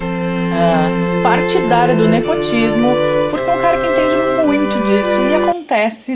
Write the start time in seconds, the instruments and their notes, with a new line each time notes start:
0.00 cello F3, viola C4, violin A4 C5
1.11 viola F4
1.66 cello E3
2.23 cello D3, violin D5
2.80 violin B4
3.32 cello C3, viola G4, violin C5 E5
4.43 cello G3, violin B4 D5
5.01 viola F4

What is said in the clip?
uh, partidária do nepotismo, porque é um cara que entende muito disso e acontece